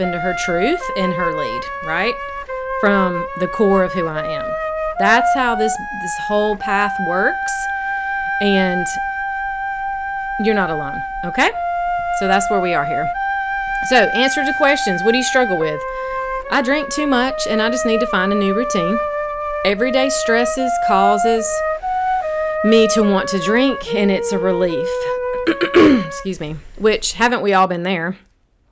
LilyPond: \new Staff \with { instrumentName = "flute" } { \time 4/4 \tempo 4 = 73 f''4 c''4 cis''4 c''4 | cis''4 dis''4 f''8 fis''8 gis''4 | g''1~ | g''2 f''2 |
g''2. c''4 | cis''4 dis''4 d''2 | dis''4 f''4 dis''8 fis''8 dis''4 | cis''4 ais'4 b'4 cis''4 | }